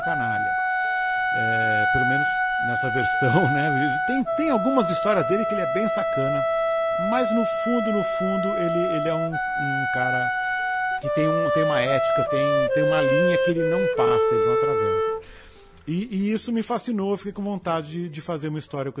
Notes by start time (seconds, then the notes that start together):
0.00 F#5
4.24 E5
9.31 F#5
11.02 D5
11.85 E5
12.27 D5
12.68 C5
13.54 B4
13.95 A4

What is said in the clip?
canalha. É, pelo menos nessa versão, né? Tem, tem algumas histórias dele que ele é bem sacana, mas no fundo, no fundo, ele, ele é um, um cara que tem, um, tem uma ética, tem, tem uma linha que ele não passa, ele não atravessa. E, e isso me fascinou, eu fiquei com vontade de, de fazer uma história com